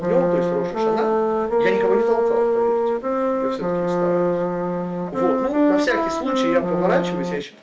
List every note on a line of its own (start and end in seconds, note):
0.00 0.73 F3
0.73 1.49 A3
1.49 3.01 A#3
3.01 3.58 C4
3.60 5.12 F3
5.12 5.50 C4
5.51 5.87 D4
5.87 6.24 E4
6.24 6.61 C4
6.61 7.37 F3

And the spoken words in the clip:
днем, то есть Роша Шана. Я никого не толкал, поверьте. Я все-таки стараюсь. Вот, ну, на всякий случай я поворачиваюсь, я еще